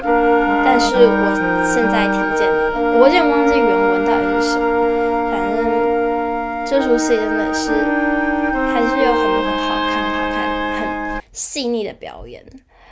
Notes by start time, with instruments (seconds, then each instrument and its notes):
0.00 bassoon A#3, clarinet D4, oboe A#4, flute F5
0.46 bassoon G#3
0.92 bassoon G3, clarinet D#4, flute G5
1.39 bassoon F3
1.81 bassoon G3
2.27 bassoon D#3
2.71 bassoon A#3, clarinet D4, flute F5
6.71 clarinet D#4, bassoon D#4, flute G5
7.65 bassoon D4
8.53 bassoon C4, oboe C5
8.97 bassoon A#3
9.41 bassoon G#3, flute G#5